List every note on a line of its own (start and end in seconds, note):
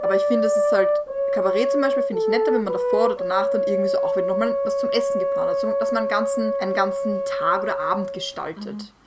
0.00 1.05 D5
1.06 2.11 C#5
2.12 2.65 A4
2.65 3.17 B4
3.17 8.43 C#5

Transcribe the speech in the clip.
Aber ich finde, es ist halt Kabarett zum Beispiel finde ich netter, wenn man davor oder danach dann irgendwie so auch wieder nochmal was zum Essen geplant hat. So, dass man einen ganzen, einen ganzen Tag oder Abend gestaltet.